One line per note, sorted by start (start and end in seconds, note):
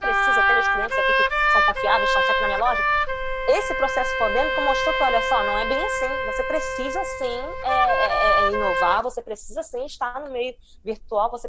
0.01 0.88 G4
0.90 1.29 C5
1.29 1.73 D5
1.75 2.63 C5
2.64 3.07 D5
3.07 7.67 C5
7.67 7.87 D5
7.87 8.09 C5
8.09 8.52 D5
8.52 8.96 C5